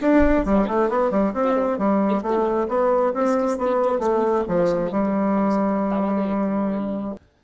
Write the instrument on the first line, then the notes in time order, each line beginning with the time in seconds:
bassoon
0.01 D4
0.45 G3
0.67 A3
0.89 B3
1.11 G3
1.33 C4
1.78 G3
2.22 A3
2.68 B3
3.13 C4
3.57 B3
3.99 A3
4.48 F3
4.91 G3